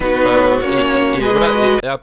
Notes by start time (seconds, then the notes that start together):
0.00 B3 D#4 F#4 B4
0.60 A#3 C#4 C#5
1.17 G#3 G#4 B4 D#5
1.54 F#4